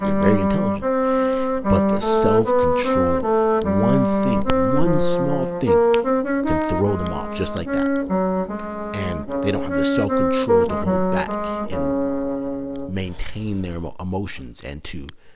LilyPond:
\new Staff \with { instrumentName = "bassoon" } { \time 4/4 \tempo 4 = 149 g2 c'2 | g4 a4 b4 c'4 | a4 g2 c'4 | f2 ais4 c'8 cis'8 |
dis'4 gis2 cis'4 | fis4 gis2 cis4 | cis'4 c'4 ais8 gis8 fis4 | gis4 cis2. | }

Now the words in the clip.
They're very intelligent. But the self control, one thing, one small thing can throw them off just like that. And they don't have the self control to hold back and maintain their emotions and to